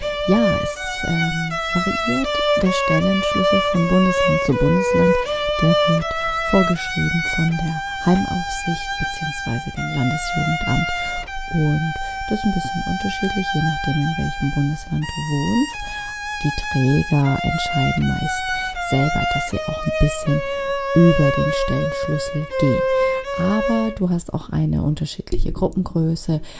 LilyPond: \new Staff \with { instrumentName = "violin" } { \time 4/4 \tempo 4 = 80 d''4 fis''4 e''4 d''8 cis''8 | d''4 cis''4 b'4 d''4 | e''4 fis''4 g''2~ | g''4 f''2 g''4~ |
g''1 | ais''4 gis''2 f''4 | fis''4 f''4 dis''4 cis''4~ | cis''2 c''4 cis''4 | }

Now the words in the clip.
Ja, es ähm, variiert der Stellenschlüssel von Bundesland zu Bundesland. Der wird vorgeschrieben von der Heimaufsicht bzw. dem Landesjugendamt. Und das ist ein bisschen unterschiedlich, je nachdem, in welchem Bundesland du wohnst. Die Träger entscheiden meist selber, dass sie auch ein bisschen über den Stellenschlüssel gehen. Aber du hast auch eine unterschiedliche Gruppengröße.